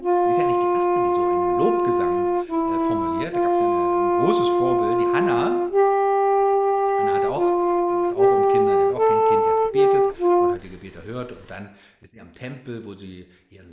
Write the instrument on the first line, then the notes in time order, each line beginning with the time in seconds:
saxophone
0.00 F4
2.45 E4
3.27 F4
5.69 G4
7.33 F4
8.13 G4
8.94 A4
9.71 G4
10.17 F4